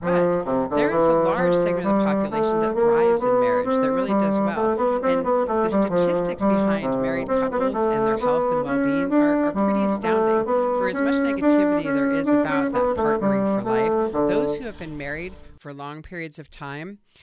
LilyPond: \new Staff \with { instrumentName = "bassoon" } { \time 4/4 \tempo 4 = 132 f4 c8 d8 e4 f4 | g4 a4 ais4 b4 | c'4 g4 a8 b8 c'8 b8 | a8 g8 f4 g4 c4 |
c'8 b16 c'16 a4 b4 cis'4 | d'4 g4 a4 b4 | cis'4 d'4 cis'4 d'8 cis'8 | b8 a8 g4 a4 d4 | }